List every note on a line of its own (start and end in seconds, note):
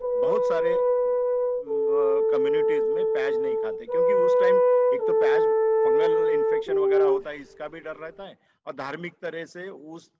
0.00 1.66 B4
1.66 3.87 A4
3.87 4.98 B4
4.98 6.65 A4
6.67 7.22 G4